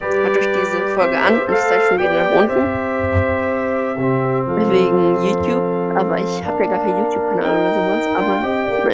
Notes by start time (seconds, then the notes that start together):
0.00 G3 G4 B4 D5
0.98 C4 C5 E5
1.26 B3
1.47 A3 A4 F5
1.98 B3 G4 D5 G5
2.47 C4 C5 E5
3.95 C3 C4 G4
4.46 F3 A4 F5
6.43 A#3 D4 A#4
7.42 D#4 G5
8.17 D4 F4
8.41 C4 G4 D#5
8.65 A#3 D5